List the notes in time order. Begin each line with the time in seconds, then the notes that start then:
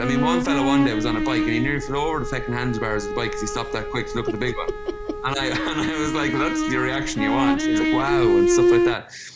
0.00 B3
0.45 C#4
0.89 D#4
1.77 G#4
5.35 D#4
7.16 C#4
7.57 D#4
8.08 F4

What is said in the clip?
I mean, one fellow one day was on a bike and he nearly fell over the fucking handlebars of the bike because he stopped that quick to look at the big one. and I and I was like, well, "That's the reaction you want." He was like, "Wow," and stuff like that.